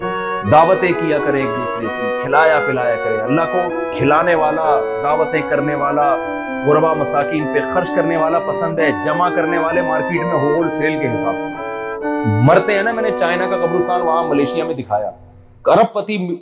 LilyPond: <<
  \new Staff \with { instrumentName = "trumpet" } { \time 4/4 \tempo 4 = 130 cis''4 dis''4 b'4 cis''4 | dis''4 f''4 fis''4 dis''4 | gis''2 fis''2~ | fis''4 g''2. |
a''2 ais''4 a''4 | g''4 a''4 ais''4 g''4~ | g''2 fis''2 | d''1 | }
  \new Staff \with { instrumentName = "horn" } { \time 4/4 ais'4 b'8 ais'8 gis'4. ais'8 | b'2 cis''4 b'4~ | b'4 cis''2 b'4~ | b'2 c''4 d''4 |
e''4 d''2~ d''8 c''8 | ais'4 c''4 d''4 ais'4~ | ais'4 a'2 fis'4~ | fis'1 | }
  \new Staff \with { instrumentName = "trombone" } { \time 4/4 fis'2 gis'8 fis'8 e'4 | fis'4 gis'4 fis'2 | e'2. d'8 cis'8 | fis'8 dis'8 e'2 g'4~ |
g'4 fis'4 g'4 fis'4 | g'8 f'8 dis'4 f'4 dis'4~ | dis'4 e'4 d'4 cis'4 | b1 | }
  \new Staff \with { instrumentName = "tuba" } { \time 4/4 fis4 b4 e'8 dis'8 cis'4 | b4 ais8 gis8 ais4 b4 | e'8 dis'8 cis'8 b8 a4 b8 cis'8 | dis'8 b8 e'8 d'8 c'4 b4 |
c'4 d'4 g4 d'4 | dis'8 d'8 c'4 ais4 dis4 | d'4 cis'4 d'4 ais4 | b1 | }
>>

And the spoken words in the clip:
دعوتیں کیا کریں ایک دوسرے کی کھلایا پلایا کرے اللہ کو کھلانے والا دعوتیں کرنے والا غربا مساکین پہ خرچ کرنے والا پسند ہے جمع کرنے والے مارکیٹ میں ہول سیل کے حساب سے مرتے ہیں نا میں نے چائنا کا قبرستان وہاں ملیشیا میں دکھایا کرب پتی